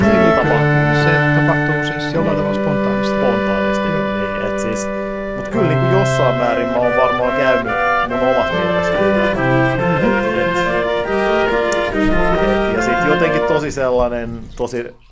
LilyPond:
<<
  \new Staff \with { instrumentName = "clarinet" } { \time 4/4 \tempo 4 = 141 e''4 fis''2.~ | fis''4 d''2.~ | d''1~ | d''4 e''2. |
d''4 e''4 f''4 e''4 | d''2 c''2~ | c''4 d''4 dis''4 d''4 | dis''2 f''4 d''4 | }
  \new Staff \with { instrumentName = "oboe" } { \time 4/4 a'1~ | a'4 b'2.~ | b'1~ | b'4 c''2. |
d''4 c''4 d''4 c''4~ | c''4 b'4 g'4 a'8 ais'8 | c''4. ais'2~ ais'8~ | ais'8 a'8 ais'4 c''4. ais'8 | }
  \new Staff \with { instrumentName = "cello" } { \time 4/4 cis'4 d'2.~ | d'2 g'2~ | g'1~ | g'1~ |
g'1 | a'4 g'8 f'8 e'4 f'4~ | f'2 g'4 f'4 | dis'8 f'8 g'4 f'2 | }
  \new Staff \with { instrumentName = "double bass" } { \time 4/4 a4 d2.~ | d4 g2.~ | g1~ | g4 c2 c'4 |
b4 c'4 b4 c'4 | f4 g4 c4 f8 g8 | a8 f8 ais4 g8 a8 ais8 gis8 | g8 f8 g4 a8 f8 ais4 | }
>>